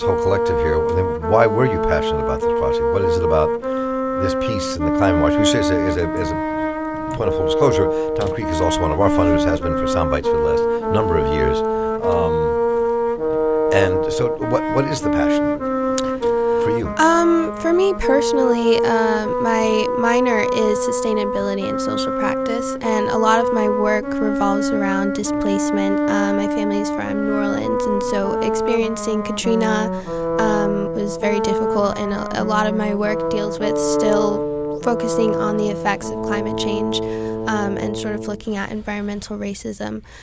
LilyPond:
\new Staff \with { instrumentName = "bassoon" } { \time 4/4 \tempo 4 = 50 ais4 a4 ais4 c'4 | d'4 dis'4 dis4 dis'8 d'8 | c'8 ais8 a4 ais4 dis4 | dis'8 d'8 c'8 ais8 gis4 ais4 |
b2 c'4 b4 | cis'4 d'4. cis'8 b8 a8 | gis8 fis8 e4 a8 gis8 fis8 e8 | d4 e4 a,2 | }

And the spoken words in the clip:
whole collective here, why were you passionate about this project? What is it about this piece in the climate march? We say as a, as a, as a point of full disclosure, Town Creek is also one of our funders, has been for Soundbites for the last number of years. Um, and so, what what is the passion? For you? Um, for me personally, uh, my minor is sustainability and social practice, and a lot of my work revolves around displacement. Uh, my family's from New Orleans, and so experiencing Katrina um, was very difficult, and a, a lot of my work deals with still focusing on the effects of climate change um, and sort of looking at environmental racism.